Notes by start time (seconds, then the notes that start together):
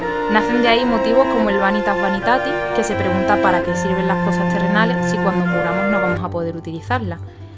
0.00 D4 F4 A#4 A#5
0.75 C4 E4 C5
1.47 F4 A5
2.21 A#3 D5 G5
2.89 C4 E4 C5
3.65 F3 F4 A5
5.44 A#3 D5 F5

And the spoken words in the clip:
Nacen de ahí motivos como el vanitas vanitati, que se pregunta para qué sirven las cosas terrenales si cuando muramos no vamos a poder utilizarlas.